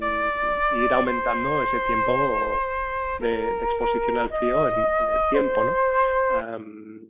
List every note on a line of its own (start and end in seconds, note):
0.00 1.05 D5
1.05 3.19 C5
3.20 4.28 A#4
4.30 5.33 D#5
5.33 6.40 C5